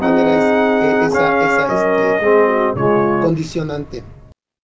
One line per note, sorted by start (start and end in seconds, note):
0.00 1.11 C4
0.00 1.10 D#4
0.00 1.66 G#4
0.00 1.11 F#5
1.12 2.22 C#4
1.12 1.68 C#4
1.12 1.68 F5
1.68 2.19 F#3
1.68 2.21 A#4
1.68 2.76 D#5
2.19 2.74 G#3
2.19 2.77 C4
2.19 2.47 G#4
2.47 2.74 F#4
2.75 3.30 C#3
2.75 3.32 G#3
2.75 3.32 F4
2.75 3.31 C#5